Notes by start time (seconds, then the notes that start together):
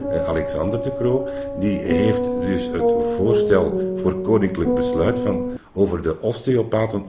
0.00 C#4
1.88 B3
2.78 A#3
3.24 G#3
3.68 F#3
4.64 B3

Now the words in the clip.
Alexander De Croo, die heeft dus het voorstel voor koninklijk besluit van over de osteopaten